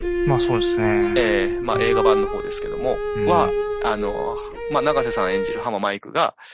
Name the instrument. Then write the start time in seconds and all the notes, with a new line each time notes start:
viola
0.02 F4
1.69 G4
2.25 G#4
4.55 A#4